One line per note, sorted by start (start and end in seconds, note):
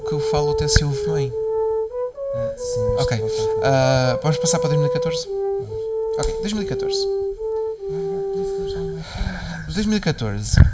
0.00 0.84 A4
0.88 1.29 G#4
1.29 1.90 A4
1.90 2.11 B4
2.14 2.56 C#5
2.56 3.15 B4
3.15 3.78 A4
3.79 4.00 D5
4.02 4.21 C5
4.21 5.24 B4
5.24 5.66 G4
5.68 6.51 A4
6.55 7.36 G4
7.36 7.78 A4
7.78 9.04 G4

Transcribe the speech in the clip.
que eu falo até se ouve bem. Sim, mas Ok. Ah, vamos passar para 2014? Ok, 2014. 2014